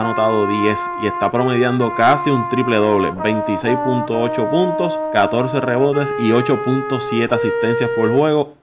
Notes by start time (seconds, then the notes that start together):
0.00 F4
1.34 G4
1.80 F4
3.18 D#4
3.65 D4
4.10 D#4
5.92 G#4
7.30 A#4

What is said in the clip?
anotado 10 y está promediando casi un triple doble. 26.8 puntos, 14 rebotes y 8.7 asistencias por juego,